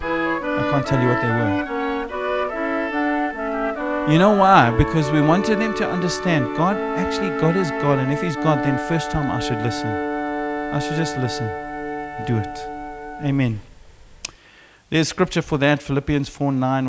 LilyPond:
<<
  \new Staff \with { instrumentName = "flute" } { \time 4/4 \tempo 4 = 144 b'8 cis''8 d''4 e''4 fis''4~ | fis''4 d''4 e''4 fis''4 | e''4 d''2 cis''4 | d''1 |
e''1 | fis''1~ | fis''1~ | fis''1 | }
  \new Staff \with { instrumentName = "oboe" } { \time 4/4 gis'4 b'4 a'4. b'8 | cis''4 b'4 a'2~ | a'8 g'8 fis'4 e'4 a'4~ | a'1~ |
a'1~ | a'1~ | a'1~ | a'1 | }
  \new Staff \with { instrumentName = "clarinet" } { \time 4/4 e'4 d'4 e'4 d'4 | cis'4 fis'4 e'4 d'4 | cis'4 d'4 b4 e'4 | fis'1 |
cis'1 | d'1~ | d'1~ | d'1 | }
  \new Staff \with { instrumentName = "bassoon" } { \time 4/4 e4 b4 cis'4 d'4 | ais4 b4 cis'4 d'4 | a4 b4 gis4 a4 | d2. d'4 |
a1 | d'2 d2~ | d1~ | d1 | }
>>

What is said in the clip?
I can't tell you what they were. You know why? Because we wanted them to understand God, actually, God is God, and if He's God, then first time I should listen. I should just listen. Do it. Amen. There's scripture for that, Philippians 4 9.